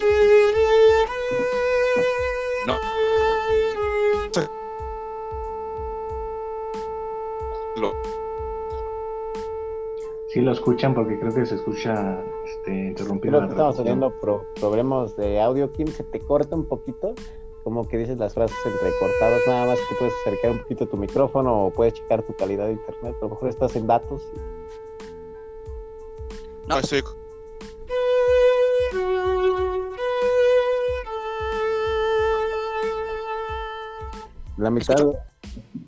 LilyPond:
\new Staff \with { instrumentName = "violin" } { \time 4/4 \tempo 4 = 56 gis'8 a'8 b'4. a'4 gis'8 | a'1~ | a'1~ | a'1~ |
a'4~ a'16 b'2 a'8.~ | a'1~ | a'2 b'4 fis'4 | b'4 a'2. | }